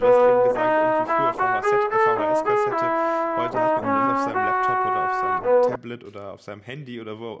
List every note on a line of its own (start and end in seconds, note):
0.00 0.55 B3
0.55 1.07 D#4
1.07 1.35 E4
1.38 1.62 F#4
1.62 1.90 G#4
1.90 2.17 A4
2.17 2.45 D#4
2.45 2.71 G#4
2.71 3.53 E4
3.55 3.82 D#4
3.82 4.33 C#4
4.33 5.42 F#4
5.43 5.70 B3